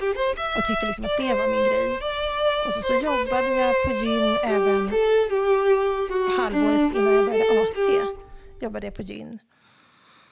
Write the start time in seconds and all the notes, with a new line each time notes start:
0.00 G4
0.15 C5
0.36 E5
1.03 D5
1.21 C5
2.00 D5
2.82 C5
3.05 B4
3.25 C5
4.05 D5
4.48 G4
4.91 A4
5.29 G4
6.09 F#4
6.52 D4
6.93 G4
7.31 A4
7.75 G4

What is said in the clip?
Och tyckte liksom att det var min grej. Och så, så jobbade jag på gyn även halvåret innan jag började AT. Jobbade jag på gyn.